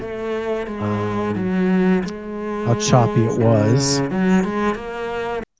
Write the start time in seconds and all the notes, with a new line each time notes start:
0.00 A3
0.67 G#3
1.35 F#3
2.04 G#3
3.44 C#3
4.10 F#3
4.43 G#3
4.74 A#3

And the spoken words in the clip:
um how choppy it was.